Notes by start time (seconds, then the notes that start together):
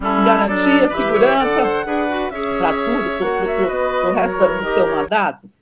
0.00 G3 C#4 E4 A4
0.45 F#3 D4 A4 D5
0.89 E3 G4 B4 E5
1.13 C#5
1.38 D3 A4 D5 F#5
1.62 C5
1.84 D4 G#4 B4
2.08 F#4
2.30 C#4 G#4 C#5 E5
3.21 A#3 F#4 F#5
3.46 E5
3.67 B3 B4 D#5
4.15 F#3 A#4 C#5
4.37 E3
4.60 D#3 G4 D#5
4.85 C#5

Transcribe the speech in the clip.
garantia, segurança para tudo, para o resto do seu mandato?